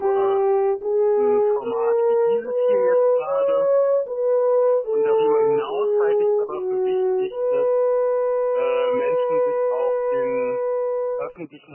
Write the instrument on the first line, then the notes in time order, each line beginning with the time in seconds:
horn
0.00 G4
0.81 G#4
1.63 A#4
2.44 B4
3.24 C#5
4.06 B4
4.84 A4
5.66 G#4
6.49 F#4
7.30 B4